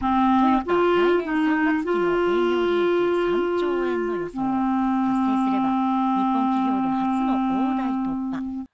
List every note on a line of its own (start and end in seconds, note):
0.01 0.62 C4
0.65 1.23 F4
1.23 1.83 D#4
1.83 4.31 F4
4.33 8.66 C4